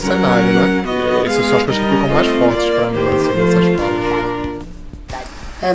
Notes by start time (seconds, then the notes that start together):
0.00 F#3 C#4 A#4 F#5
0.83 B3 F#4 D#5
1.26 G#3 G#4 F5
1.66 G3 D#4 A#4 D#5
1.87 C#4
2.08 A3 C4 F4
2.48 A#3 D5
2.94 D#3 G4 C5
3.34 F3 A3 F4
3.77 A#2 D4 A#4